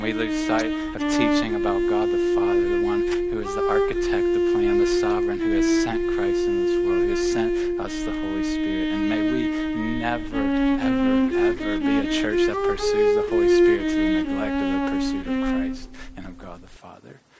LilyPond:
\new Staff \with { instrumentName = "viola" } { \time 4/4 \tempo 4 = 122 dis'2 d'4 f'4~ | f'2. g'4 | f'2. e'4 | f'1 |
dis'1~ | dis'4 cis'4 c'4 f'8 dis'8 | cis'8 dis'8 f'8 g'8 gis'4 f'4 | dis'4 cis'2 c'4 | }